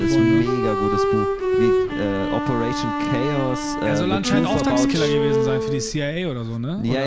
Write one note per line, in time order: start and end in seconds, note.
0.00 0.45 E4
0.45 1.39 G4
1.39 1.87 F#4
1.89 4.23 D4
4.23 4.47 B3
4.48 4.95 C#4
4.96 5.90 A3